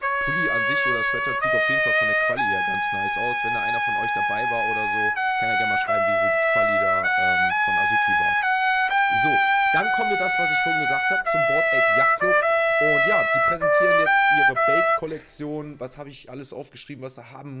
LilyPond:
\new Staff \with { instrumentName = "trumpet" } { \time 4/4 \tempo 4 = 128 cis''2. dis''4~ | dis''4 gis''2.~ | gis''2. fis''4~ | fis''8 e''2~ e''8 fis''4 |
gis''2 fis''4 g''4~ | g''4 fis''2. | e''2 d''8 e''4.~ | e''4 d''4 g''4 e''4 | }